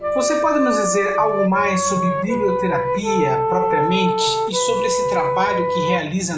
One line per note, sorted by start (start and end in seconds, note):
0.00 1.50 D5
1.50 2.25 C#5
2.26 3.00 B4
3.00 4.50 A4
4.50 6.00 B4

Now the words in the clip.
Você pode nos dizer algo mais sobre biblioterapia propriamente e sobre esse trabalho que realiza